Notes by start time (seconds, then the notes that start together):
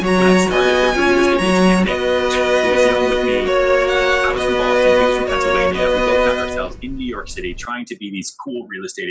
0.00 F#3 F#4 C#5 A#5
0.50 B3 D#5 G#5
0.94 C#4 F4 C#5
1.37 F#3 F#4 A#5
1.85 B3 B4 D#5
3.42 A#3 C#5
3.87 F#5
4.35 B3 B4 D#5
5.26 A#3 C#5
5.73 B3 B4 D#5